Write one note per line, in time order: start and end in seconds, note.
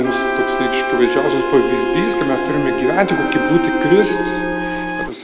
0.00 1.03 E4
0.00 1.02 G4
0.00 5.10 C5
0.00 1.01 G5
1.01 3.04 F4
1.01 3.04 G#5
3.04 4.06 C4
3.04 5.08 D#4
3.04 4.06 G5
4.06 5.10 F3
4.06 5.08 G#5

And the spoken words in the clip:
mums toks iškvežiausias pavyzdys, kad mes turime gyventi, kokį būti Kristus. Bet tas